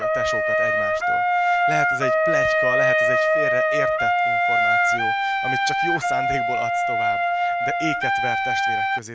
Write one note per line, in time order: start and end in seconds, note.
0.00 1.00 D#5
1.00 2.00 F5
2.00 3.98 D#5
3.98 4.98 F5
4.98 5.98 G5
6.01 8.00 F5
8.00 8.99 G5